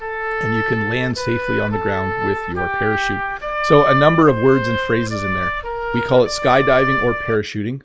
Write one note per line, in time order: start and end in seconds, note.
0.00 1.13 A4
1.16 1.71 B4
1.71 2.55 A4
2.55 3.40 G4
3.41 4.25 D5
4.25 5.10 C5
5.10 5.63 D5
5.63 6.20 A#4
6.24 7.37 D5